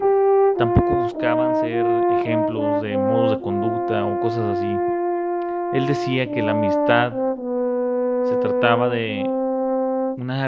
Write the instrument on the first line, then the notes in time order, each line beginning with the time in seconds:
horn
0.00 G4
0.56 F4
1.14 D#4
1.69 F4
2.24 D#4
2.55 D4
2.84 C4
3.40 F4
6.24 D4
7.09 C4
7.35 B3
9.05 C4